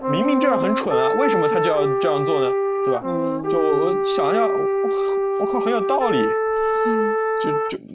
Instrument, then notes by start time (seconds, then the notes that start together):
trombone
0.00 C4
0.89 A4
1.75 G4
3.00 C4
3.43 G4
6.00 A4